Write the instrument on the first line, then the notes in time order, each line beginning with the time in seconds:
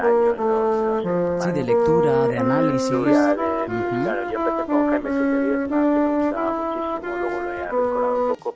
bassoon
0.00 A#3
0.36 A3
1.03 F3
1.66 A#3
2.35 C4
3.02 D4
3.36 E4
3.67 F4
4.33 E4
4.67 D4
5.02 C#4
5.69 D4
6.34 E4
7.02 F4
7.68 B3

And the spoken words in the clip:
años no, no sé Sí, de lectura, de Eh, análisis. lectura, de- pues, Ujú. claro yo empecé con Jaime Gil de Viedma que me gustaba muchísimo luego lo he arrinconado un poco